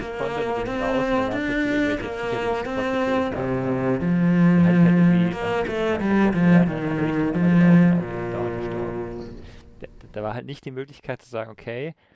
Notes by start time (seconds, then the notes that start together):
0.00 A#3
0.66 C4
1.32 D4
2.01 A#3
2.65 C4
3.35 C3
4.00 F3
5.32 A#3
5.67 A3
5.99 G3
6.33 F3
6.66 D#3
7.33 F3
7.99 A#2